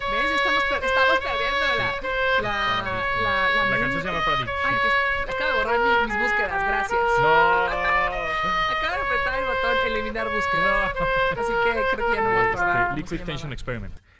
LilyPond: \new Staff \with { instrumentName = "oboe" } { \time 4/4 \tempo 4 = 148 cis''2 c''4 cis''4~ | cis''4 c''4 dis''4 cis''4~ | cis''2 dis''4 cis''4~ | cis''4 c''4 ais'4 gis'4 |
g'4 ais'2 d''4 | dis''2 cis''4 c''4~ | c''4 cis''2 c''4 | ais'4 c''8 ais'8 a'4 f'4 | }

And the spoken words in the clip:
¿Ves? Ya estamos, per- estamos perdiendo la, Sí, la, la, la, La canción se llama. Paradigm Ay, Shift. que es- acabo de borrar mi- mis búsquedas, gracias. No, Acabo de apretar el botón eliminar búsquedas. no. Así que creo que ya no me voy a Este, acordar. se Liquid Tension. Experiment